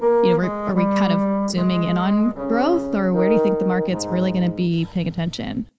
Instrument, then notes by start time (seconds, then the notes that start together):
bassoon
0.00 A#3
0.40 G#3
0.74 G3
1.55 G#3
2.34 C#3
3.12 D#3
3.89 G#2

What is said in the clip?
you know, are we kind of zooming in on growth, or where do you think the market's really going to be paying attention,